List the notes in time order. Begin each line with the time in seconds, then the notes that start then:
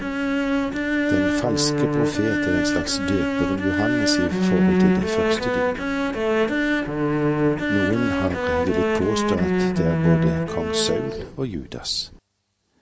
0.00 C#4
0.72 D4
1.43 D3
2.13 D4
2.87 C#4
3.58 D4
4.30 F#3
5.02 A3
5.39 B3
5.78 C#4
6.14 A3
6.49 D4
6.85 D3
7.59 D4
7.94 C#4
8.33 B3
8.67 A3
9.02 G#3
9.39 F#3
9.74 E3
10.47 A3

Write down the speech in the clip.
Den falske profet er en slags døperen Johannes i forhold til det første dyret. Noen har villet påstå at det er både kong Saul og Judas,